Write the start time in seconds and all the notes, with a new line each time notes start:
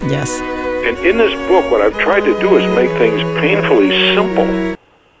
0.00 B3 D#4 F#4 B4
0.95 A#3 C#4 C#5
1.90 G#3 G#4 B4 D#5
2.37 F#3
2.85 E3 C#5
3.77 F#3 F#4 A#4
4.29 E4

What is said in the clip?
Yes. And in this book, what I've tried to do is make things painfully simple.